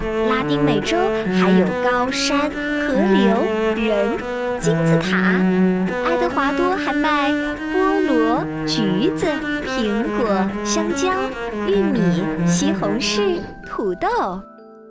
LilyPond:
\new Staff \with { instrumentName = "cello" } { \time 4/4 \tempo 4 = 143 a4 d4 a4 fis4 | b4 cis'4 d'4 g4 | a4 ais4 b4 e4 | fis2 b4 cis'4 |
d'2 dis'2 | dis2 dis'8 d'8 c'8 ais8 | gis8 g8 gis4 cis'8 c'8 ais8 gis8 | g8 f8 dis8 f8 g8 dis8 gis4 | }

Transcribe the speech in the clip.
拉丁美洲还有高山、河流、人、金字塔。爱德华多还卖菠萝、橘子、苹果、香蕉、玉米、西红柿、土豆。